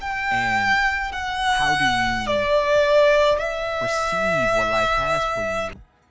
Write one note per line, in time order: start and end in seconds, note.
0.00 1.12 G5
1.12 2.26 F#5
2.26 3.38 D5
3.38 5.69 E5